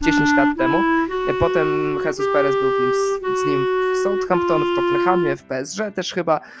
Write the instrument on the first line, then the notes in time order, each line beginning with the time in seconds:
clarinet
0.00 D4
0.55 E4
1.07 F#4
2.16 G4
3.20 F#4
4.28 F4